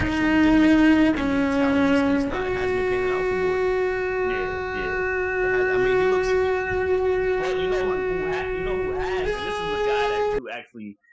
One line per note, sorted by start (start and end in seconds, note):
0.00 1.14 D#4
1.16 2.31 C#4
2.34 9.25 F#4
9.25 10.38 G#4